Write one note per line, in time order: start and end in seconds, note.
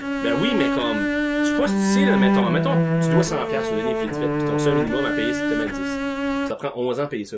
0.00 0.81 C#4
0.81 1.63 D4
1.64 2.45 G3
2.45 3.26 E3
3.26 4.07 A3
4.09 4.87 D3
4.87 5.68 D4
5.70 6.50 C#4